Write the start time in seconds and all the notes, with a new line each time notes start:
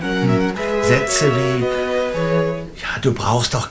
0.00 F#3 C#4 A#4 F#5
0.27 E5
0.39 F#5
0.54 G#3 G#4 B4 E5
1.05 A#3 F#4 C#5
1.60 B3 B4 D#5
2.12 E3 G#4 C#5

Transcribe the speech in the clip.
hm, Sätze wie ja, du brauchst doch